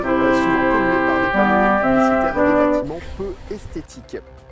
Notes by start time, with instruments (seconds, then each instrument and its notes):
0.00 bassoon C3, clarinet E4, oboe G4, flute C5
1.31 bassoon G3, clarinet B3, flute D5
1.81 bassoon C4, clarinet C4, flute E5
2.32 bassoon B3, clarinet D4, flute D5